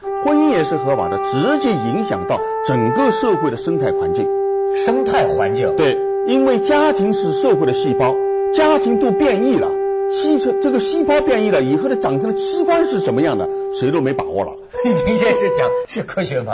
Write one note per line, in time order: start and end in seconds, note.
0.02 2.36 G4
2.36 3.53 A4
3.55 14.72 G4
14.73 15.85 B4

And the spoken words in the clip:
婚姻也是合法的，直接影响到整个社会的生态环境。生态环境，对，因为家庭是社会的细胞，家庭都变异了，细这个细胞变异了以后的长成的器官是什么样的，谁都没把握了。你这是讲是科学吗？